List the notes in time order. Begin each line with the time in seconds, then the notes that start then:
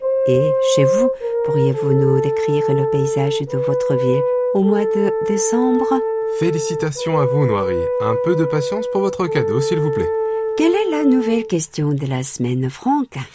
0.00 C5
1.20 A#4
1.73 A4
3.47 B4
4.62 A4
6.95 B4
9.25 A4